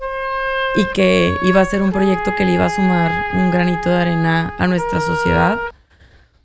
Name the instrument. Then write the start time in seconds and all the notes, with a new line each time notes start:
oboe
0.00 C5
0.97 C#5
1.91 G#4
4.76 A#4